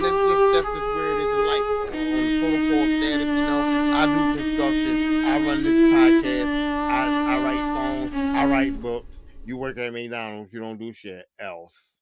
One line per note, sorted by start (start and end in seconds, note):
0.00 0.62 G4
0.63 1.88 G#4
1.93 3.11 D#4
3.11 4.36 D4
4.38 5.62 D#4
5.63 6.23 E4
6.23 8.10 D4
8.12 8.75 C#4